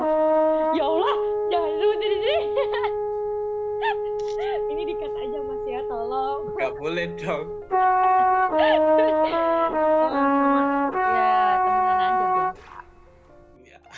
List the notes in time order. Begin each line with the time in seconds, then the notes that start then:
0.00 D#4
0.79 G#4
7.70 F#4
8.51 D#4
9.30 E4
9.71 D#4
10.11 C#4
10.92 F#4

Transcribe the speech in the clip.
Ya Allah, jangan sebutin di sini. Ini dikat aja Mas ya, tolong. Gak boleh dong. Eh, sama ya temenan aja biasa. Ya,